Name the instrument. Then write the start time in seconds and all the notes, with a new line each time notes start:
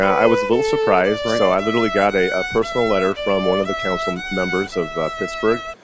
violin
0.00 B4
0.51 A4
1.04 D5
1.59 E5
2.08 F#5
2.62 E5
3.16 D5
3.65 E5
4.16 F#5
4.71 E5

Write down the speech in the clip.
Uh, I was a little surprised. Right. So I literally got a, a personal letter from one of the council members of uh, Pittsburgh,